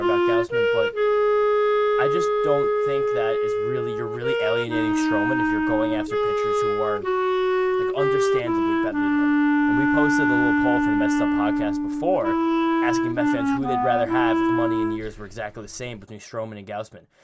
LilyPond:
\new Staff \with { instrumentName = "clarinet" } { \time 4/4 \tempo 4 = 128 f'4 ais'4 gis'2~ | gis'1~ | gis'4 ais'4 dis'2~ | dis'4 gis'2 fis'4~ |
fis'4 g'4 e'4 d'4~ | d'1~ | d'2 e'2 | d'8 cis'8 b4 e'2 | }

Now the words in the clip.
about Gausman, but I just don't think that is really you're really alienating Stroman if you're going after pitchers who are like understandably better than him. And we posted a little poll from the Mets Up podcast before asking Met fans who they'd rather have if money and years were exactly the same between Stroman and Gausman.